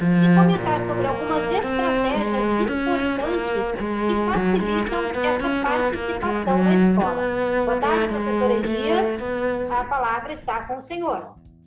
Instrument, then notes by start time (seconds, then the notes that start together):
cello
0.00 F3
0.55 A#2
1.09 A#3
1.62 C4
2.14 G#3
2.68 C#4
3.20 A#3
3.79 G#3
4.35 F#3
4.59 G#3
4.87 A#3
5.14 B3
5.40 C#4
5.66 B3
5.94 A#3
6.22 G#3
6.46 F#3
7.04 B3
7.82 A3
8.09 G#3
8.65 A3
9.19 B3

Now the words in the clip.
e comentar sobre algumas estratégias importantes que facilitam essa participação na escola. Boa tarde, professor Elias. A palavra está com o senhor.